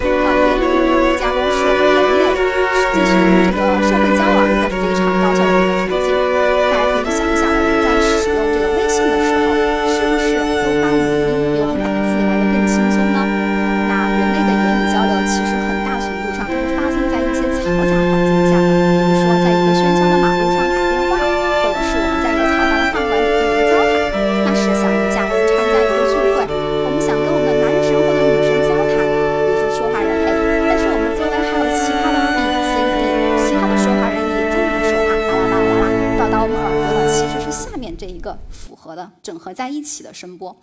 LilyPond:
<<
  \new Staff \with { instrumentName = "violin" } { \time 4/4 \tempo 4 = 51 b'8 cis''8 d''4 cis''4 b'4 | cis''4 d''4 e''4 fis''4~ | fis''2 g''2~ | g''2. a''4~ |
a''2. g''8 f''8~ | f''8 e''2 d''4.~ | d''4. e''4 fis''4.~ | fis''8 e''2~ e''8 fis''4 | }
  \new Staff \with { instrumentName = "violin" } { \time 4/4 fis'4 b'4 ais'4 b'4 | ais'4 b'4 a'2~ | a'2 ais'2~ | ais'2 c''2~ |
c''2 d''8 e''4 d''8~ | d''4. cis''4 a'4.~ | a'2.~ a'8 b'8~ | b'4 a'2. | }
  \new Staff \with { instrumentName = "viola" } { \time 4/4 d'8 e'8 fis'4. e'8 d'4 | fis'2 e'4 d'4~ | d'1~ | d'2 e'4 f'4~ |
f'2~ f'8 e'4 a'8~ | a'8 ais'4 a'8 g'8 fis'4.~ | fis'4. e'4 d'4.~ | d'2 cis'4 a4 | }
  \new Staff \with { instrumentName = "cello" } { \time 4/4 b4~ b16 cis'16 d'16 e'16 fis'8 fis8 g4 | fis4 b4 cis'4 d'4~ | d'4 d4 g2~ | g2 c'4 f4~ |
f4. f'4 cis'4 d'8~ | d'8 g4 a4 d4.~ | d4. cis'4 d'8 cis'8 b8 | a8 g8 a4 a,4 d4 | }
>>